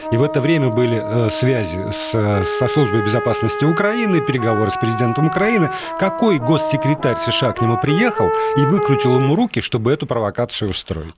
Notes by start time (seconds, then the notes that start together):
0.00 D#4
2.32 G#4
4.37 F#4
5.82 E4
6.40 D#4
7.00 E4
7.56 F#4
7.86 G#4
8.15 A4
8.75 G#4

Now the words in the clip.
И в это время были э, связи с, со службой безопасности Украины, переговоры с президентом Украины. Какой госсекретарь США к нему приехал и выкрутил ему руки, чтобы эту провокацию устроить?